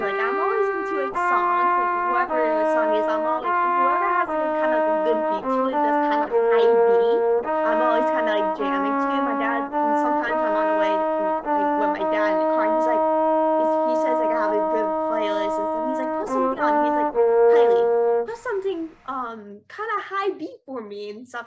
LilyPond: \new Staff \with { instrumentName = "trombone" } { \time 4/4 \tempo 4 = 105 g'2 f'2 | dis'2 f'4. dis'8~ | dis'4. c'8 d'4 ais4~ | ais4 dis'2 cis'4~ |
cis'4 d'4 dis'2 | d'4 dis'2.~ | dis'1~ | dis'8 c'8 d'4 ais2 | }